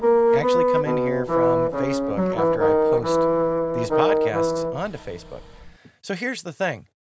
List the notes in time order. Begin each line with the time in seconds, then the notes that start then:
0.00 A#3
0.40 B3
0.83 B2
1.27 E3
1.71 C#3
2.16 F#3
2.35 E3
2.58 D#3
3.02 E3
3.89 D#3
4.31 E3